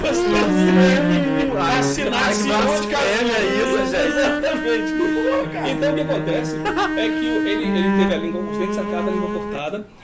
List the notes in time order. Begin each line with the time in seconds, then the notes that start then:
0.01 A#3
0.25 G#3
0.47 F#3
0.99 F3
1.23 D#3
1.47 C#3
1.97 G#3
2.94 A#3
3.42 C4
3.97 D4
4.42 D#4
5.43 D#3
6.66 D#4
7.63 G3
8.12 G#3